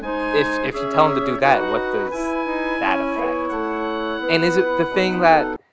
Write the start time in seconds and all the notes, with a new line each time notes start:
0.00 G#3 D#4 C5 G#5
0.69 C#4 G#4 C#5 E5
1.40 D#4 F#4 B4 F#5
2.10 E4 G#5
2.45 D#4
2.80 C#4 C#5
3.15 B3
3.49 A3 F#5
4.18 B3 B4
4.89 B2 D#4
5.26 A4